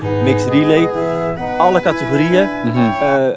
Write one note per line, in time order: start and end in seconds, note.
0.00 0.45 G#2
0.00 1.38 B3
0.00 0.47 D#4
0.00 0.45 G#4
0.45 0.91 G#3
0.45 1.36 G#4
0.45 0.92 D#5
0.91 1.37 E3
0.91 1.36 E5
1.36 1.82 B3
1.36 1.83 D#4
1.36 2.73 B4
1.36 1.81 F#5
1.82 3.17 E4
1.82 2.30 E4
1.82 2.73 G#5
2.30 2.75 D4
2.74 3.17 C#4
2.74 3.17 C#5
2.74 3.17 G5